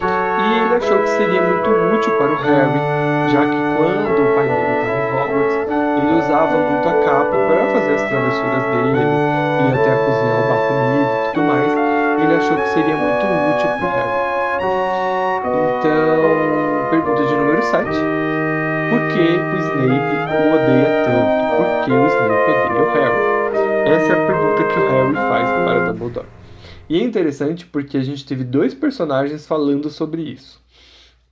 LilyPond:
<<
  \new Staff \with { instrumentName = "trumpet" } { \time 4/4 \tempo 4 = 74 cis''4 e''4 cis''4 fis''4~ | fis''4 e''2 fis''4~ | fis''4 e''2 fis''4 | a''2 fis''8 f''8 fis''8 gis''8~ |
gis''2 ais''4 dis''4~ | dis''4 d''4 dis''2~ | dis''8 f''8 g''2 f''8 dis''8 | d''4 dis''4 c''4 f''4 | }
  \new Staff \with { instrumentName = "horn" } { \time 4/4 a'4 b'4. a'4.~ | a'1 | b'2 a'4. b'8 | cis''2 a'2 |
d''4 cis''2 b'4~ | b'4 ais'2.~ | ais'4 dis''4. d''8 c''4 | ais'2. gis'4 | }
  \new Staff \with { instrumentName = "trombone" } { \time 4/4 fis'4 e'2 d'4~ | d'4 cis'8 d'8 e'8 cis'8 d'4~ | d'2 cis'4 d'4 | e'2 fis'2~ |
fis'4 f'4 fis'2 | f'2 g'2~ | g'8 gis'8 ais'4 dis'4 f'4~ | f'4 dis'2 c'4 | }
  \new Staff \with { instrumentName = "tuba" } { \time 4/4 fis4 gis4 a4 d4 | d'4 a8 b8 cis'8 a8 d'8 cis'8 | b8 a8 g4 a4 d4 | a2 d'4. cis'8 |
b4 cis'4 fis4 b4 | gis4 ais4 dis2~ | dis4 dis'8 d'8 c'8 ais8 a4 | ais8 gis8 g8 dis8 gis8 g8 gis8 f8 | }
>>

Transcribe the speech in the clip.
e ele achou que seria muito útil para o Harry, já que quando o pai dele estava em Hogwarts, ele usava muito a capa para fazer as travessuras dele, ir até a cozinha roubar comida e tudo mais ele achou que seria muito útil para o Harry. Então, pergunta de número 7. Por que o Snape o odeia tanto? Por que o Snape odeia o Harry? Essa é a pergunta que o Harry faz para Dumbledore. E é interessante porque a gente teve dois personagens falando sobre isso.